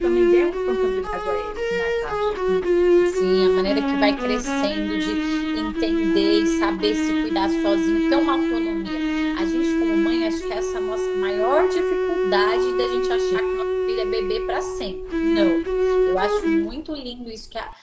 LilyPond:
\new Staff \with { instrumentName = "viola" } { \time 4/4 \tempo 4 = 115 f'4 fis'4 gis'4 ais'4 | gis'8 fis'8 f'4 fis'4 cis'4 | b8 cis'8 dis'2 e'4~ | e'4 dis'4 e'2~ |
e'4 dis'4 e'2 | fis'1~ | fis'1~ | fis'4 e'4 fis'4 gis'8 e'8 | }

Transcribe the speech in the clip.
também dê a responsabilidade a eles, né, Tati? Sim, a maneira que vai crescendo de entender e saber se cuidar sozinho, ter uma autonomia. A gente, como mãe, acho que essa é a nossa maior dificuldade da gente achar que nosso filho é bebê para sempre. Não. Eu acho muito lindo isso que a,